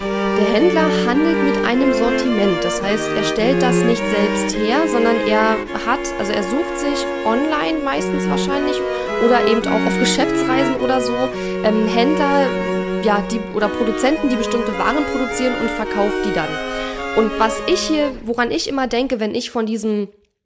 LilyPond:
<<
  \new Staff \with { instrumentName = "violin" } { \time 4/4 \tempo 4 = 106 d''2 ais'4 c''4 | d''4 dis''4 cis''2 | c''2 cis''2~ | cis''2. dis''4 |
e''4 fis''4 e''4 dis''4 | cis''1 | dis''2 f''2 | fis''2 f''8 dis''4. | }
  \new Staff \with { instrumentName = "violin" } { \time 4/4 ais'4 a'4 g'4 f'4~ | f'4 g'4 gis'4 ais'4 | gis'4. fis'8 f'2~ | f'2 ais'4 b'4~ |
b'4 ais'4 gis'8 ais'8 b'4 | ais'1 | fis'4 b'2 ais'4~ | ais'4 dis''4 cis''4.~ cis''16 c''16 | }
  \new Staff \with { instrumentName = "viola" } { \time 4/4 g'4 d'2 c'4 | ais2 f'4 dis'4~ | dis'2 cis'2~ | cis'2 fis'2 |
gis'4 cis'8 dis'8 e'4 fis'4~ | fis'1 | dis'4 gis'2. | fis'4 gis'2. | }
  \new Staff \with { instrumentName = "cello" } { \time 4/4 g4 fis4 g4 a4 | ais4 dis4 f4 g4 | gis2 ais2~ | ais2 fis4 b8 ais8 |
gis4 fis4 cis4 b,4 | fis1 | b8 ais8 gis4 cis'4 d'4 | dis'4 c'4 cis'4 gis4 | }
>>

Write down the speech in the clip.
Der Händler handelt mit einem Sortiment. Das heißt, er stellt das nicht selbst her, sondern er hat, also er sucht sich online meistens wahrscheinlich oder eben auch auf Geschäftsreisen oder so ähm, Händler, ja, die oder Produzenten, die bestimmte Waren produzieren und verkauft die dann. Und was ich hier, woran ich immer denke, wenn ich von diesem